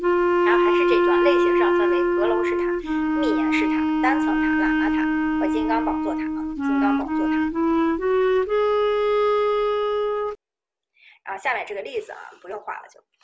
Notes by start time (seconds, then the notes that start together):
0.00 F4
2.83 D#4
6.56 C#4
7.04 D#4
7.51 E4
7.98 F#4
8.46 G#4